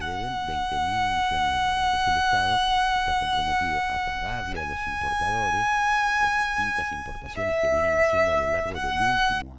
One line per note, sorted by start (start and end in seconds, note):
0.00 4.53 F#5
4.55 7.34 G#5
7.36 8.74 E5
8.74 9.42 F#5